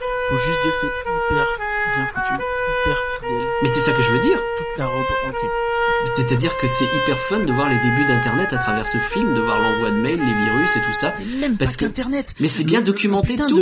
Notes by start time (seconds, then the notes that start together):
0.00 B4
1.04 A#4
1.58 G#4
2.14 F#4
2.38 B4
3.21 A#4
4.79 C5
5.32 A#4
6.42 C5
7.47 G#4
8.53 F#4
8.83 G#4
9.10 A#4
10.18 G#4